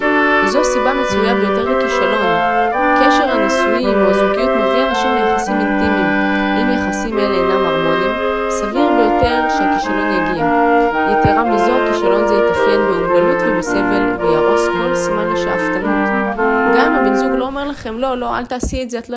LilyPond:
<<
  \new Staff \with { instrumentName = "flute" } { \time 4/4 \tempo 4 = 110 d''2. e''4 | f''4 g''4 e''4 d''4 | e''4 fis''4 g''2~ | g''4 dis''2. |
f''4 g''4 gis''4 f''4 | g''4 f''8 dis''8 d''4 c''4~ | c''4 ais'4 d''4 c''4~ | c''4 ais'4 a'4 g'4 | }
  \new Staff \with { instrumentName = "oboe" } { \time 4/4 a'4 b'2 c''4~ | c''4 d''4 c''4 b'4 | c''2 b'2~ | b'4 c''2. |
ais'2 c''4 ais'4~ | ais'4 c''4 ais'2 | a'4 f'4 ais'2 | a'4 g'4 f'2 | }
  \new Staff \with { instrumentName = "clarinet" } { \time 4/4 fis'2 g'2 | a'4 d'4 e'8 f'8 g'4~ | g'4 a'4 d'2~ | d'4 g'2 gis'4 |
f'4 dis'8 d'8 dis'4 d'4 | dis'4 f'2 g'4 | f'8 dis'8 d'4 f'2~ | f'8 dis'8 d'8 c'16 ais16 c'2 | }
  \new Staff \with { instrumentName = "bassoon" } { \time 4/4 d'4 b4 g4 c'8 b8 | a4 b4 c'4 g4 | c'4 a4 g2~ | g4 c'2. |
d'4 dis'4 gis4 ais4 | dis4 a4 ais4 dis4 | f4 ais,4 ais4 f4~ | f4 g4 a8 ais8 c'4 | }
>>